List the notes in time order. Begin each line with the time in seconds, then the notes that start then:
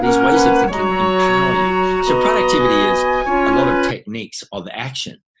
0.00 A#3 C#4 A#4 F#5
0.33 B4
0.66 G#3 C#5 A#5
0.74 F#4
0.88 F#3
2.04 B3 D#5
2.59 G#5
3.25 C#4 F4 C#5
3.56 B4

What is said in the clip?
these ways of thinking empower you. So productivity is a lot of techniques of action,